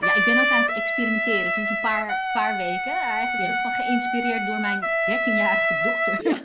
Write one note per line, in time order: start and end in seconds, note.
0.02 0.68 D5
0.68 2.06 E5
2.08 4.81 F#5
4.81 6.19 E5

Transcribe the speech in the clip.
Ja, ik ben ook aan het experimenteren sinds een paar, paar weken. Eigenlijk Ja. soort van geïnspireerd door mijn 13-jarige dochter, Ja.